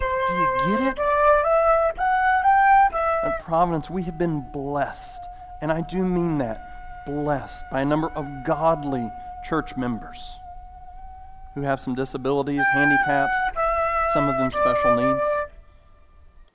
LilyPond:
\new Staff \with { instrumentName = "flute" } { \time 4/4 \tempo 4 = 124 c''2 d''4 e''4 | fis''4 g''4 e''4 fis''4~ | fis''1~ | fis''1~ |
fis''1~ | fis''1~ | fis''2 g''4 fis''4 | e''2 d''2 | }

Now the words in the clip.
do you get it? At Providence, we have been blessed, and I do mean that blessed by a number of godly church members who have some disabilities, handicaps, some of them special needs.